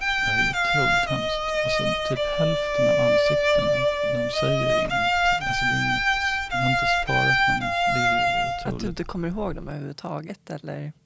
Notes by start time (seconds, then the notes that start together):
0.00 G5
0.53 F5
1.06 D#5
2.16 D5
4.32 D#5
4.89 F5
5.40 G5
6.50 F5
7.07 G5
7.60 F5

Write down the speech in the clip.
Det här är otroligt hemskt. Alltså typ hälften av ansiktena, de säger ingenting. Alltså det är inget, jag har inte sparat någon Det är otroligt. Att du inte kommer ihåg dem överhuvudtaget eller?